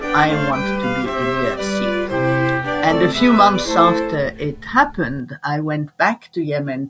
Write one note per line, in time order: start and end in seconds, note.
0.00 0.26 B3
0.00 0.53 D4
0.00 0.26 D5
0.00 0.27 G5
0.27 0.53 A3
0.27 0.54 C5
0.27 0.52 F5
0.52 1.05 G3
0.52 1.83 G4
0.52 1.04 B4
0.52 0.78 G5
0.82 1.06 F5
1.04 1.58 C4
1.04 1.57 C5
1.04 1.56 E5
1.56 2.10 G3
1.56 2.10 B4
1.56 2.07 D5
1.83 2.09 F4
2.07 2.62 C3
2.07 2.62 E4
2.07 2.87 G4
2.07 2.60 C5
2.62 2.89 B3
2.62 2.89 D4
2.62 3.12 D5
2.87 3.15 A3
2.87 3.15 C4
2.87 3.13 A4
3.12 3.66 G#3
3.12 3.65 B3
3.12 3.68 B4
3.12 3.51 E5
3.55 3.65 D5
3.65 4.19 A3
3.65 4.17 E4
3.65 4.20 A4
3.65 4.17 C5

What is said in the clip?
I want to be in your seat. And a few months after it happened, I went back to Yemen.